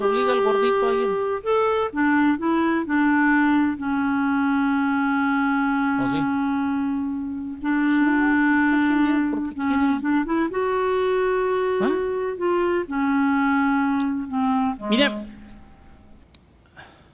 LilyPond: \new Staff \with { instrumentName = "clarinet" } { \time 4/4 \tempo 4 = 126 g'2. a'4 | d'4 e'4 d'2 | cis'1~ | cis'1 |
d'1 | cis'4 d'8 e'8 fis'2~ | fis'2 f'4 cis'4~ | cis'2 c'4 gis4 | }